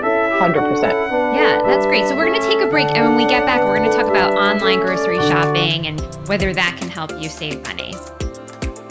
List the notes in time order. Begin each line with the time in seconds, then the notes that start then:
0.00 C#4 E4 A4 E5
0.31 G4
0.54 D4 F#4 A4 F#5
0.83 C#4 E4
1.09 B3 D4 B4
1.36 A3
1.63 G3 E5
2.15 A3 C#4 A4
2.70 D3 D4 F#5
2.99 D4
3.24 C#4
3.52 B3 B4
3.81 A3
4.08 G3 E5
4.59 A3 C#4 A4
4.87 D5
5.16 D3 F#4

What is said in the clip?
100%. Yeah, that's great. So we're going to take a break. And when we get back, we're going to talk about online grocery shopping and whether that can help you save money.